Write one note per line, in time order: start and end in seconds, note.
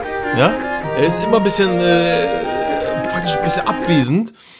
0.00 0.22 D#4
0.00 0.23 G4
0.00 0.40 A#4
0.00 0.43 G5
0.22 0.43 D4
0.22 0.40 F4
0.40 0.83 C4
0.40 0.60 D#4
0.40 0.62 C5
0.40 0.82 G#5
0.62 0.82 F4
0.62 0.81 D5
0.81 1.03 D#3
0.81 1.03 G4
0.81 1.61 D#5
0.81 1.62 A#5
1.03 1.22 F3
1.03 1.23 G#4
1.22 1.42 G3
1.22 2.84 A#4
1.44 1.62 G#3
1.62 2.43 A#3
1.62 2.43 D5
1.62 2.42 F5
2.42 2.64 D#4
2.42 3.23 D#5
2.42 2.82 G5
2.66 2.82 D4
2.82 3.22 C4
2.82 3.04 D#4
2.82 3.24 G#5
3.04 3.23 F4
3.23 3.65 B3
3.23 3.43 G4
3.23 3.63 D5
3.23 3.64 G5
3.46 3.62 F4
3.62 3.85 C4
3.62 3.82 D#4
3.62 4.04 C5
3.62 4.04 G#5
3.85 4.04 D4
3.85 4.04 F4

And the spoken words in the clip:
Ja, er ist immer ein bisschen, äh, praktisch ein bisschen abwesend.